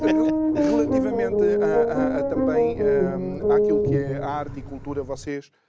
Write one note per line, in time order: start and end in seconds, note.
0.00 0.53 D#4
0.55 0.87 D4
0.90 1.10 C4
1.10 1.30 A#3
1.30 1.72 G#3
1.72 1.93 A#3
1.95 2.13 C4
2.13 2.34 C#4
2.35 2.53 C4
2.53 2.74 A#3
2.77 2.97 G#3
2.97 3.39 F#3
3.41 3.84 G#3
3.85 4.28 C#3